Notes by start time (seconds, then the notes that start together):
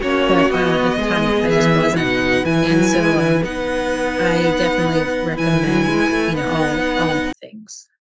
0.00 A#3 C#4 F#4 C#5
0.49 B3 D#5
0.97 G#3 G#4
1.42 E3
1.49 E5
1.95 B2 D#4 B4 F#5
2.44 E3 E4 G#5
2.69 F#3
2.94 G#3
3.17 E3
3.43 B3 D#4 F#5
5.35 E3 E4 G#5
5.65 F#3
5.85 G#3
6.10 A3
6.34 B3 D#4 F#5